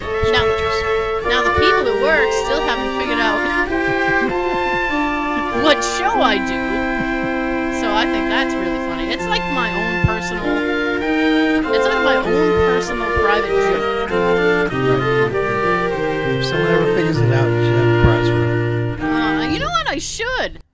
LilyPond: <<
  \new Staff \with { instrumentName = "oboe" } { \time 4/4 \tempo 4 = 98 e''2 d''4 ais''4~ | ais''2 g''4 a''4~ | a''4 g''2.~ | g''2. a''4~ |
a''4 f''4 g''4 f''4 | dis''4 d''4 dis''4 f''4 | dis''4 d''4 c''2 | ais'2. g'4 | }
  \new Staff \with { instrumentName = "viola" } { \time 4/4 cis''2 d''4 ais'8 c''8 | d''2 c''2 | d''2 c''2~ | c''1~ |
c''4 ais'2 c''4 | a'4 ais'2 a'4 | g'8 a'8 ais'2 a'4 | f'2. dis'4 | }
  \new Staff \with { instrumentName = "cello" } { \time 4/4 a'2 f'8 fis'8 g'4~ | g'4 f'4 g'4 f'4~ | f'2 e'2~ | e'2. f'4~ |
f'2 dis'4 c'4 | f'2 g'8 ais8 c'8 d'8 | dis'8 f'8 g'2 f'8 dis'8 | d'2. ais4 | }
  \new Staff \with { instrumentName = "tuba" } { \time 4/4 a2 ais8 a8 g8 a8 | ais8 c'8 d'4 e'4 f'4 | d'4 ais4 c'2~ | c'2. f4~ |
f4 d'4 dis'4 a4 | f4 ais8 a8 g4 f4 | c4 g8 f8 dis8 c8 f4 | ais,2. dis4 | }
>>